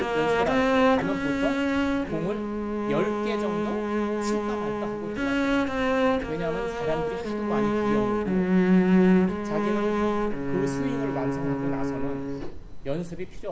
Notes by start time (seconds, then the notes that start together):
0.00 A#3
0.47 C4
1.01 C#4
2.08 G#3
5.16 C#4
5.68 C4
6.23 A#3
7.24 G#3
8.26 F#3
9.28 G#3
10.33 C#3